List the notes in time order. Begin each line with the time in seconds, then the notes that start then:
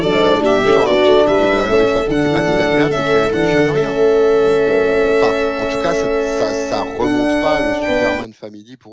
0.00 F#3 D4 A4 D5
0.41 G3 G4 E5
0.64 A3 C#4
0.84 B3 D4 F#4 D5
1.05 A3
1.26 G3 B4 E5
1.65 A3 C#4 A4
2.08 D3 D4 F#5
2.29 E3
2.50 F#3
2.70 D3
2.88 A3 C#4 E5
3.31 E3 D4 F#5
3.52 D3
3.71 A3 C#4 E5
6.99 D4 F#5
7.41 C#4
7.81 B4 G5
7.88 B3